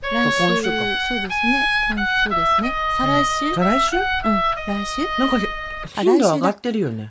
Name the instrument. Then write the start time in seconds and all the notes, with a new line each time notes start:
oboe
0.02 C#5
0.62 F#5
1.29 G#5
1.96 F#5
2.30 E5
2.62 D#5
3.60 E5
3.91 F#5
4.23 E5
4.56 D#5